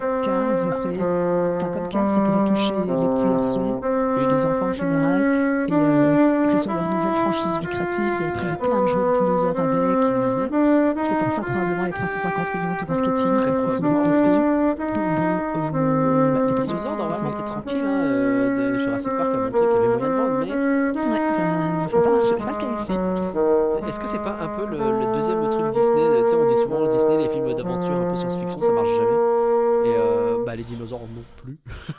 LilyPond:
\new Staff \with { instrumentName = "bassoon" } { \time 4/4 \tempo 4 = 63 c'4 f4 g4 c4 | c'4 cis'4 d'4 e'4 | f'4 b4 c'4 d'8 dis'8 | f'8 g'4 c'4 d'4 dis'8~ |
dis'8 c'4 gis4 cis'4. | c'8 ais8 c'8 cis'8 dis'4 ais8 gis8 | fis8 dis8 gis4 a4 ais4 | dis4 f4 ais2 | }